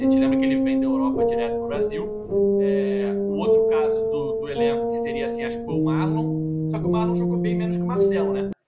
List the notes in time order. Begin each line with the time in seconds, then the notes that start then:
0.00 C4
1.16 A#3
1.72 G#3
2.30 G3
3.42 A3
4.55 A#3
5.68 D#3
6.83 F3
7.93 G3